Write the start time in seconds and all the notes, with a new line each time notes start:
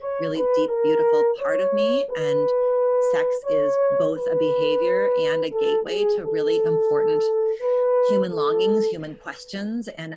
0.00 C#5
0.36 B4
0.68 A#4
1.38 C#5
2.08 B4
3.43 C#5
4.14 B4
5.51 A4
5.86 G#4
6.24 A4
7.60 B4
8.29 A4